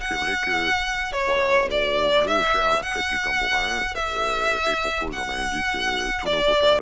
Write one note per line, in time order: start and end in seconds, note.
0.00 1.12 F#5
1.12 1.69 C#5
1.71 2.27 D5
2.27 2.82 E5
2.82 3.94 F#5
3.94 5.08 E5
5.12 6.25 F#5
6.25 6.79 D5